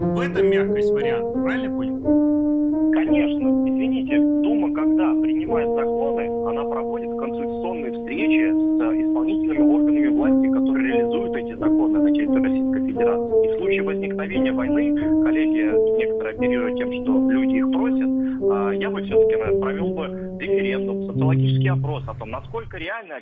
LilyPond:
\new Staff \with { instrumentName = "tuba" } { \time 4/4 \tempo 4 = 88 f8 g8 gis8 ais8 c'4 d'4 | dis'8 d'8 c'4 d'4 dis'4 | ais1 | dis'2 d'4 c'4 |
ais4 dis'8 d'8 c'4 ais8 a8 | g4 c'8 d'8 dis'4 a4 | b4 c'2 g4 | a8 g8 fis4 g4 c4 | }